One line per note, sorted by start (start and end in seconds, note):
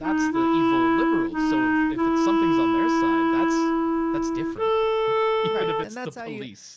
0.00 0.31 D#4
0.31 1.29 E4
1.30 1.94 D#4
1.94 4.55 E4
4.56 5.84 A4